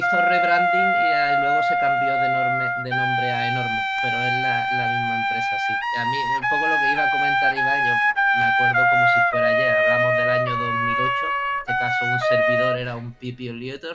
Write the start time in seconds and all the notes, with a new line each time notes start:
0.00 F5
2.90 G5
5.81 A#5
6.42 G#5
6.95 G5
7.55 G#5
8.15 G5
8.74 F5
9.32 D#5
10.46 C#5
11.67 F#5
12.21 D#5